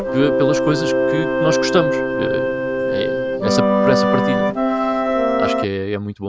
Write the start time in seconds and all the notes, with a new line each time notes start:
0.00 C3 E4 G4 C5
3.39 G3 B3 D5
4.51 C4 E5
5.12 A#3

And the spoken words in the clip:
pelas coisas que nós gostamos, é, é essa, por essa partilha. Acho que é, é muito bom.